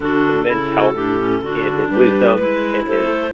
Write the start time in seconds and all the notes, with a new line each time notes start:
0.00 D3 D4 F#4 A4
0.46 C#3 E4
0.73 F#4
0.94 A2 D4 G4
1.18 C#4
1.42 D3 D4 F#4
1.90 G3 G4 B4
2.37 G#3 E4 B4
2.86 A3 A4 C5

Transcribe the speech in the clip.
immense help in his wisdom and his